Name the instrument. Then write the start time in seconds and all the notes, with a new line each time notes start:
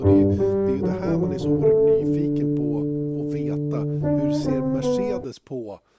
tuba
0.02 G2
0.38 G3
0.82 F#3
1.04 E3
1.19 F#3
1.39 D3
1.61 A3
2.00 D3
4.03 D4
4.45 C4
4.81 B3